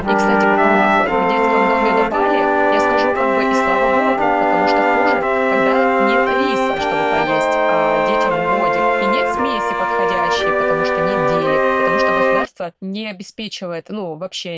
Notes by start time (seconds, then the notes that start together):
0.00 G3 D4 G4
0.06 A#4
0.56 E5
1.06 A3 C4 A4 F5
2.10 B3 D4 G4 D5
3.14 C4 E5
4.16 B3 D4 F5
5.20 C4 E5
5.74 F5
6.26 G5
6.76 A#3 D4
7.25 A3 D#4 C5
8.30 F4 F5
9.36 A#3 A#4 D5
10.38 B3 G4 D5
11.41 C4 C5 D#5